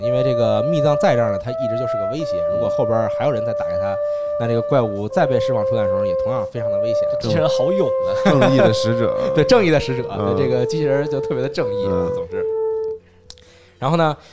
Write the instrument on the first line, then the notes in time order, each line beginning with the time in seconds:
horn
0.00 D5
1.45 E5
2.19 D5
5.09 C5
6.54 D5
7.25 C5
9.76 A#4
10.14 A4
11.58 B4
12.29 A4